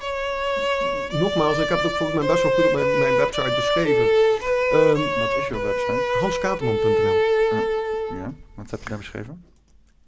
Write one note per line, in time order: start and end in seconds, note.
0.00 1.10 C#5
1.10 2.20 D5
2.21 2.76 C5
2.76 3.31 B4
3.33 3.84 D5
3.84 4.39 A4
4.40 4.95 B4
4.95 5.50 C#5
5.53 6.59 B4
6.59 8.24 A4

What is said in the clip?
nogmaals, ik heb het ook volgens mij best wel goed op mijn, mijn website beschreven. Ehm Wat is jouw website? hanskaterman.nl Ja, wat heb je daar beschreven?